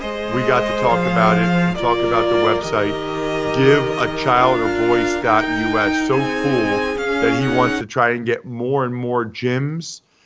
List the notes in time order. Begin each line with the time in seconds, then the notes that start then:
0.00 G#3 G#4 C5 D#5
0.89 F3 F5
1.74 A#3 F4 A#4 D5
2.60 D#3 G4 D#5
4.36 D4 F4 F5
5.22 D#4 G5
6.09 C4 G#4 G#5
6.96 C#4 F5
7.40 D#4 F#5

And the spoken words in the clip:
we got to talk about it and talk about the website, giveachildavoice.us. So cool that he wants to try and get more and more gyms